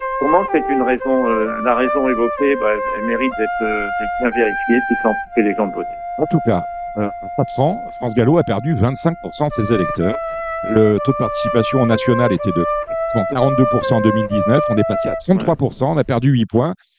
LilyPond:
\new Staff \with { instrumentName = "flute" } { \time 4/4 \tempo 4 = 126 c''4 g'4 c''4 d''4~ | d''4 c''2 f''4~ | f''4 g''2 f''4~ | f''1~ |
f''1 | d''4 e''2 d''4~ | d''4 c''4 d''4 e''4 | d''4 c''4 d''4 e''4 | }